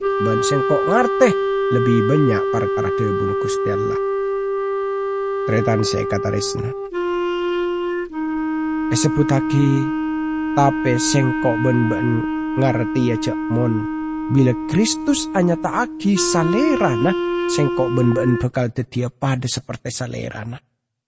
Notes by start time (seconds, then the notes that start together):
0.00 G4
6.91 F4
8.09 D#4
16.13 F4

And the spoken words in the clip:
ben sengkok ngarteh lebih banyak para karakter bunuh Gusti Allah. Tretan resna. Esebutaki tape sengkok ben ben ngarti ya cek mon Bila Kristus hanya taaki salerana, sengkok ben-ben bekal tetia pada seperti salerana.